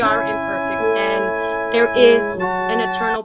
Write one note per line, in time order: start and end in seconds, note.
0.00 0.78 C#4
0.00 2.37 E4
0.00 3.16 C#5
0.00 2.39 G#5
0.78 1.95 A3
1.95 2.34 G#3
2.35 3.13 F#3
2.35 3.16 F#4
2.35 3.16 A5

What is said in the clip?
are imperfect, and there is an eternal